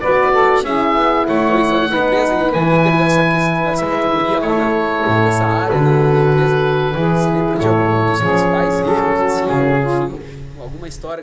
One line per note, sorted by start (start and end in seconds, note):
0.00 0.63 B3
0.00 0.66 F#4
0.00 0.31 B4
0.00 0.63 D5
0.31 0.63 A4
0.63 0.94 C#4
0.63 1.90 E4
0.63 1.26 G#4
0.63 1.27 E5
0.95 1.27 B3
1.26 1.91 A3
1.26 1.89 C#5
1.26 2.52 F#5
1.90 2.54 B3
1.90 2.52 D#4
1.90 4.43 B4
2.52 3.81 E3
2.52 5.67 E4
2.52 3.77 G#5
3.77 4.41 G#3
3.77 4.40 E5
4.41 5.05 A3
4.41 6.95 A4
4.41 5.67 C#5
5.06 5.69 A2
5.67 6.94 D3
5.67 6.95 F#4
5.67 7.57 B4
6.94 7.57 E3
6.94 8.21 E4
6.94 7.58 G#4
7.58 8.20 A2
7.58 8.20 A4
7.58 8.85 C#5
8.20 8.83 F3
8.20 10.11 C#4
8.20 9.15 G#4
8.84 9.47 F#3
8.84 9.47 A4
9.16 9.79 F#4
9.47 10.12 C#3
9.47 10.11 G#4
9.80 10.12 F4